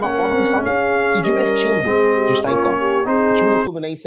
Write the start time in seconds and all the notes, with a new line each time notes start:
0.00 A#3 C#4 A#4 F#5
0.32 C4
0.63 C#4 G#4 F5
1.22 G3 A#4 D#5
1.84 G#3 C4 G#4
2.14 G4
2.43 A#3 C#4 F4 C#5
2.79 G4
3.04 C4 D#4 G#4 C5